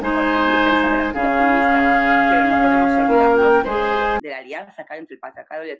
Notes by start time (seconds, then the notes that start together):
0.00 G#3 D#4 C5 G#5
1.13 C#3 C#4 G#4 F5
2.54 C#4
3.07 A#3 A#4
3.36 G5
3.64 G#3 G#4 C5 G#5